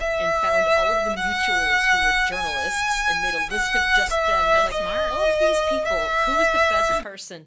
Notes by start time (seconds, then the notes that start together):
0.00 E5
1.16 F#5
2.32 G#5
3.50 F#5
4.10 E5
4.71 D#5
5.85 E5